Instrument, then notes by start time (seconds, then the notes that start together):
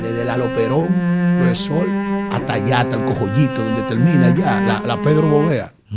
cello
0.00 C4
0.81 F3
1.56 G3
2.41 C3
3.16 C4
3.96 F3
4.37 G3
4.77 G#3